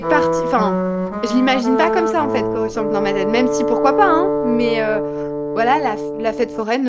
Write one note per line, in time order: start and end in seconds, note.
0.01 0.55 E3
0.56 1.10 F#3
1.10 1.62 G#3
1.62 2.15 A3
2.15 2.69 A2
2.73 6.63 D3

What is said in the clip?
parti. Enfin, je l'imagine pas comme ça en fait, Coruscant dans ma tête. Même si pourquoi pas, hein. Mais euh, voilà, la, la fête foraine,